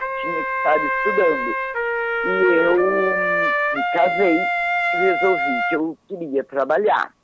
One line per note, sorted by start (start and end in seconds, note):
0.00 1.74 C5
1.74 2.76 A#4
2.77 3.75 D5
3.75 5.79 F5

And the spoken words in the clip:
tinha que estar estudando. E eu me casei e resolvi que eu queria trabalhar.